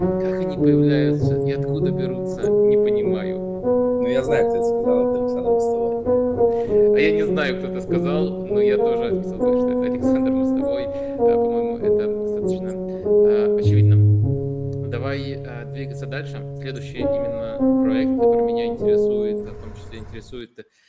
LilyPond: \new Staff \with { instrumentName = "tuba" } { \time 4/4 \tempo 4 = 99 fis4 d4 cis4 fis4 | gis4 fis4 b4 ais4 | b4 ais4 b8 ais8 gis4 | fis4 f8 fis8 gis8 ais8 fis8 b8~ |
b8 c'4 cis'4 ais4 gis8~ | gis8 fis4 gis4 gis,4 cis8~ | cis1 | cis'4 c'4 ais4 gis4 | }